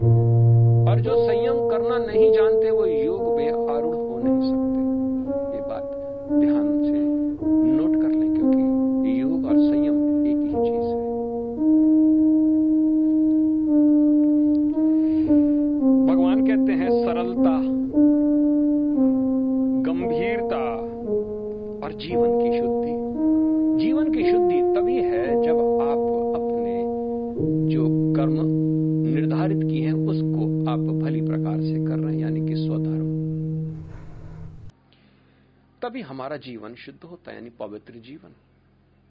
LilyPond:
\new Staff \with { instrumentName = "tuba" } { \time 4/4 \tempo 4 = 57 ais,4 ais4 a4 ais4 | c'4 cis'4 d'4 dis'4 | c'4 d'4 ais4 dis'4~ | dis'4 d'4 dis'8 d'8 c'4 |
ais8 c'8 d'4 c'4 ais4 | gis4 ais4 dis'4 f'4 | ais2 dis2~ | dis1 | }